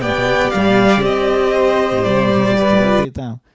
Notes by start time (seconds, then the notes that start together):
0.00 B3 G4 D5 G5
0.50 G3 F5
1.01 C4 D#5
1.54 C5
2.04 G3 D5
2.58 B4
2.82 F4